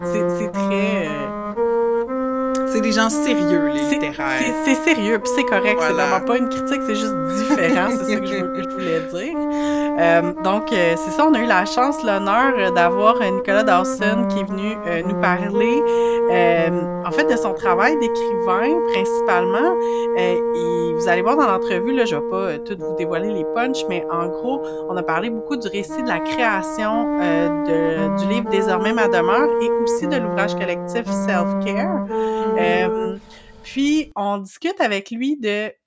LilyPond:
\new Staff \with { instrumentName = "bassoon" } { \time 4/4 \tempo 4 = 58 f8 g8 gis8 ais8 c'4 d'4 | dis'4 b4 c'2~ | c'4 d'4 dis'2 | b4 c'8 g8 gis8 f8 ais4 |
f8 dis8 ais2.~ | ais2 dis2~ | dis4 dis'4 d'4 g8 a8 | ais4 f4 g4 a4 | }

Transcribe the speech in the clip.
C'est très c'est des gens sérieux, les littéraires. C'est sérieux, puis c'est correct. C'est vraiment pas une critique, c'est juste différent. c'est ça que je, voulais dire. Euh, donc, euh, c'est ça, on a eu la chance, l'honneur euh, d'avoir Nicolas Dawson qui est venu nous parler, en fait, de son travail d'écrivain, principalement. et vous allez voir dans l'entrevue, là, je vais pas tout vous dévoiler les punchs, mais en gros, on a parlé beaucoup du récit de la création de, du livre Désormais ma demeure et aussi de l'ouvrage collectif Self-Care. Mmh puis, on discute avec lui de